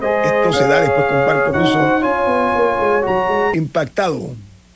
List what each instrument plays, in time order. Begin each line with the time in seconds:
0.00 tuba G#3, trombone G#4, horn C5, trumpet D#5
0.52 tuba C#4, horn C#5, trumpet F5
1.52 tuba D#4, trombone F#4, trumpet F#5
1.77 horn C5
1.99 tuba C#4, trombone F4, horn C#5, trumpet G#5
2.26 tuba B3
2.55 tuba A#3
2.79 tuba G#3
3.01 tuba F#3, trombone F#4, trumpet A#5
3.27 tuba G#3